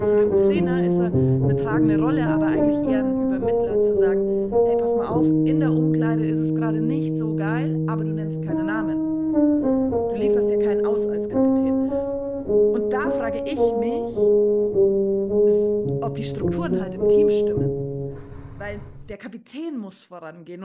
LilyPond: \new Staff \with { instrumentName = "tuba" } { \time 4/4 \tempo 4 = 106 gis8 g8 f4 c8 cis8 dis4 | dis'8 d'8 c'4 ais8 gis8 g4 | ais4 dis2.~ | dis2. dis'4~ |
dis'8 d'8 c'8 ais8 gis2 | c'4 cis'4 gis4 cis'4 | ais4 gis4 g4 gis4 | cis4 f8 fis8 gis4 cis4 | }